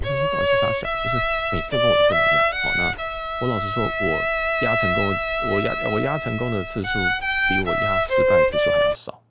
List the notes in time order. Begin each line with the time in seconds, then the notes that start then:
0.03 C#5
0.84 E5
1.71 D5
2.12 E5
2.52 F#5
2.98 E5
6.83 F#5
7.21 G5
7.65 E5
8.09 C5
8.52 D5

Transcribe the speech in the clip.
我想说到底是啥小，就是每次都跟我说不能压。哦，那我老实说，我压成功，我压我压成功的次数比我压失败次数还要少。